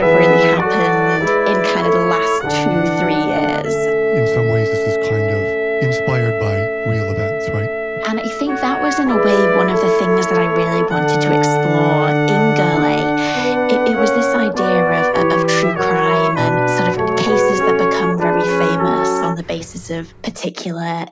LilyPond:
<<
  \new Staff \with { instrumentName = "trumpet" } { \time 4/4 \tempo 4 = 99 e''4 d''2 cis''4 | fis''2 e''2~ | e''1~ | e''2 cis''4 d''4 |
cis''2 fis''2~ | fis''1 | d''4 cis''8 d''16 e''16 cis''4 b'4 | cis''2 b'4 a'4 | }
  \new Staff \with { instrumentName = "horn" } { \time 4/4 gis'4 a'4 b'4 a'4~ | a'1~ | a'1~ | a'2. b'4 |
a'1~ | a'2 b'4 cis''4 | b'2 ais'4 fis'4~ | fis'2 gis'4 fis'4 | }
  \new Staff \with { instrumentName = "trombone" } { \time 4/4 b4 fis'4 e'2 | d'2 cis'2~ | cis'1~ | cis'2 fis'4 e'4~ |
e'2 d'2~ | d'2. cis'4 | fis'4 g'4 fis'8 e'8 d'4 | a8 b8 cis'4 d'8 cis'4. | }
  \new Staff \with { instrumentName = "tuba" } { \time 4/4 e4 fis4 gis4 a4 | d8 e8 fis8 d8 a2~ | a1~ | a2. gis4 |
a2 d2~ | d4 d'4 b4 ais4 | b4 e4 fis4 b,4 | fis8 gis8 a4 f4 fis4 | }
>>